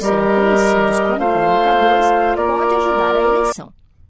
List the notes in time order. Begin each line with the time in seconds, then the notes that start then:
0.00 G3 G4 A#4 D#5
1.17 A3 F4 C5 F5
2.36 A#3 A#4 D5